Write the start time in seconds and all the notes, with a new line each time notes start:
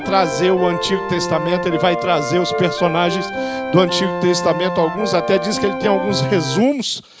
0.00 C4 E4 C5 G5
0.29 A#3
0.56 A3 F4 A5
0.86 G3 A#4
1.14 F3 C5
1.68 A#3 D5 F5
2.48 A3
2.77 A#3 G5
3.06 G3
3.32 C4 E4 C5
3.87 F3 F4 A5
4.83 E5
4.97 A#3 D5 G5
5.51 C4 C5
5.82 D4
6.08 C3 E4
6.37 A#4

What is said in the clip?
trazer o Antigo Testamento, ele vai trazer os personagens do Antigo Testamento. Alguns até dizem que ele tem alguns resumos